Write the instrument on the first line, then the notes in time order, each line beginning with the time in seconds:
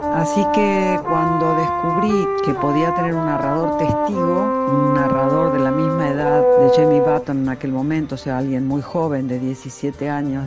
trombone
0.00 D4
1.05 F4
2.08 G4
2.57 F4
3.09 E4
3.60 D4
4.11 C4
6.19 B3